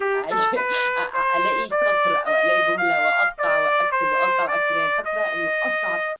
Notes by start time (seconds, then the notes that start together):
0.00 G4
0.30 A4
0.55 B4
1.13 C5
1.70 D5
2.25 D#5
2.77 F5
3.38 D5
3.91 C5
4.47 D5
5.04 D#5